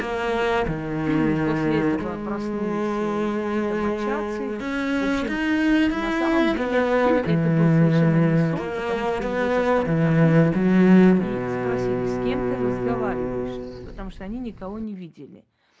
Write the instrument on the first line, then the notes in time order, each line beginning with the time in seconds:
cello
0.00 A#3
0.67 D#3
1.99 G#3
4.60 C#4
5.27 D#4
5.90 E4
6.57 B3
7.26 E3
8.57 A#3
9.22 B3
9.86 E3
10.55 F#3
11.19 B2